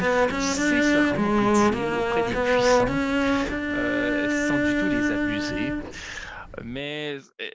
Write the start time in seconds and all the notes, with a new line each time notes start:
0.00 B3
0.31 C#4
0.57 D4
1.16 G#3
1.73 A#3
2.34 B3
2.87 C#4
3.49 D4